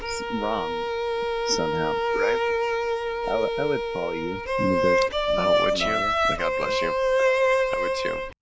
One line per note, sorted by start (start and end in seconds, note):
0.00 4.46 A#4
4.46 5.10 C5
5.12 5.75 D5
5.79 6.38 E5
6.38 8.29 C5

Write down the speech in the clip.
wrong somehow, right? I, w- I would follow you into the. Oh, would you? more. God bless you. I would too.